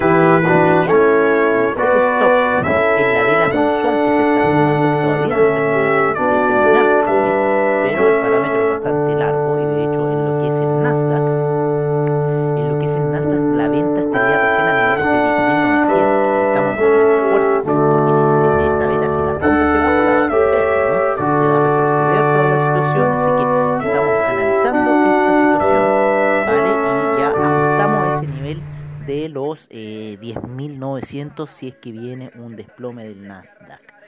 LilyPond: <<
  \new Staff \with { instrumentName = "trumpet" } { \time 4/4 \tempo 4 = 68 b'4 cis''4 d''4 e''4 | fis''2 e''4 d''4 | e''2 fis''2~ | fis''1 |
g''4 fis''4 e''2 | d''2 fis''4 e''4 | d''2. e''4 | fis''4 e''2 d''4 | }
  \new Staff \with { instrumentName = "horn" } { \time 4/4 g'8 fis'8 e'4 b'4 a'4~ | a'2~ a'8 g'8 fis'4 | b'4 a'2.~ | a'1~ |
a'2 b'4 a'8 g'8 | fis'2 a'8 b'8 cis''4 | a'2 b'4 a'8 g'8 | fis'4 b'4 a'2 | }
  \new Staff \with { instrumentName = "trombone" } { \time 4/4 e'8 d'8 cis'4 fis'4 e'4 | d'2 cis'4 d'4~ | d'4 cis'4 d'2~ | d'1 |
e'4 d'2 cis'4 | a2 a'4 g'4 | fis'2. e'4 | d'2 cis'4 fis'4 | }
  \new Staff \with { instrumentName = "tuba" } { \time 4/4 e4 a4 b4 cis'4 | d'4 d4 a4 b8 a8 | g4 a4 d2~ | d2. d'4 |
cis'4 d'4 g4 a4 | d4 d,4 d'4 a4 | d2 b4 cis'4 | d'4 g4 a4 d4 | }
>>